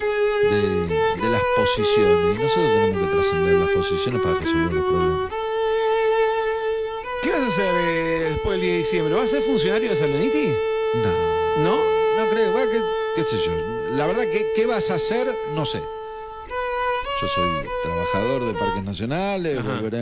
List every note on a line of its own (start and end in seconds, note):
0.00 0.87 G#4
0.88 1.17 A4
1.19 1.76 B4
1.76 2.35 G#4
2.37 2.93 A4
2.93 4.10 G4
4.12 4.41 F#4
4.43 4.71 E4
4.71 5.29 F#4
5.29 7.03 A4
7.03 8.21 B4
8.23 16.47 A4
16.49 17.04 B4
17.04 17.63 C#5
17.66 18.52 B4
18.52 18.82 A#4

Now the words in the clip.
de, de las posiciones. Y nosotros tenemos que trascender las posiciones para resolver los problemas. ¿Qué vas a hacer eh, después del 10 de diciembre? ¿Vas a ser funcionario de Saloniti? No. ¿No? creo. No creo. Bueno, ¿qué, qué sé yo? La verdad, que ¿qué vas a hacer? No sé. Yo soy trabajador de parques nacionales, Ajá. volveré